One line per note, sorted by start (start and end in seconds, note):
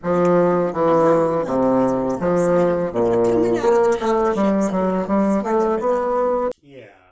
0.03 0.72 F3
0.72 1.45 E3
1.46 2.18 C3
2.19 2.92 F3
2.92 3.61 A#2
3.61 3.97 A#3
3.99 4.34 A3
4.34 4.71 G3
4.71 5.07 F#3
5.07 5.42 G3
5.42 5.79 A3
5.79 6.51 B3